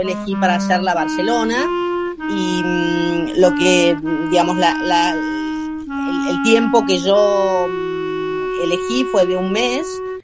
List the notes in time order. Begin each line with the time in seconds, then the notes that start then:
0.00 G#3
0.27 G3
0.93 D#4
1.54 F4
2.16 D#4
3.38 D4
4.02 D#4
5.85 C#4
7.10 F#4